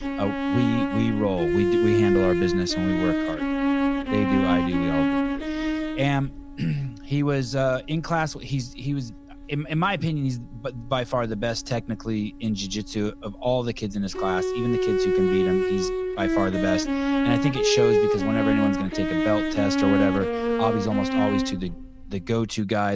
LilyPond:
\new Staff \with { instrumentName = "viola" } { \time 4/4 \tempo 4 = 89 cis'2 f'2 | dis'4 cis'4 c'4 cis'4 | dis'4 cis'2.~ | cis'1~ |
cis'1~ | cis'4 fis'2. | e'8 dis'8 cis'4 gis'4 cis'4 | dis'4 cis'4 ais4 c'4 | }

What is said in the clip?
uh, we we roll, we do, we handle our business, and we work hard. They do, I do, we all do. And he was uh, in class. He's he was in, in my opinion, he's b- by far the best technically in jiu-jitsu of all the kids in his class, even the kids who can beat him. He's by far the best. And I think it shows because whenever anyone's going to take a belt test or whatever, Avi's almost always to the the go-to guy.